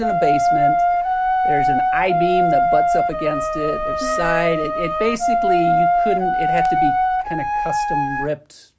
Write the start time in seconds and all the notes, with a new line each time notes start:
0.00 F5
1.02 F#5
2.07 F5
3.10 D#5
5.18 F5
6.18 F#5
7.23 G#5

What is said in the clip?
in a basement. There's an I beam that butts up against it. There's side. It, it basically you couldn't. It had to be kind of custom ripped